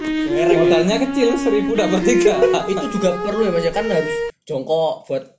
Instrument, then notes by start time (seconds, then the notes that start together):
viola
0.00 D#4
0.28 F4
0.88 C#4
1.75 D#4
2.01 F4
2.31 F#4
2.58 G#4
3.73 A#4